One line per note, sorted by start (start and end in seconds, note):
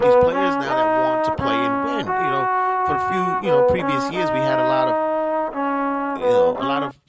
0.00 0.31 B3
0.31 0.66 C#4
0.69 1.38 D#4
1.39 2.06 C#4
2.06 3.44 F#4
3.44 3.78 B3
3.79 4.13 C#4
4.14 5.52 D#4
5.52 6.19 C#4
6.19 6.54 B3
6.59 6.91 C#4